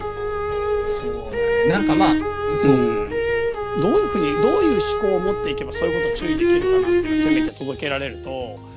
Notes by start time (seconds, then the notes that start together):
0.00 G#4
1.32 A#4
1.76 D#4
2.20 G#4
3.10 A#4
3.54 G#4
5.74 A#4
6.20 D#4
6.39 F4
6.61 F#4
6.85 F4
7.03 D#4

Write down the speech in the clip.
そうだね。なんかまあ、そう。んどういうふうに、どういう思考を持っていけばそういうことを注意できるかなっていうのをせめて届けられると、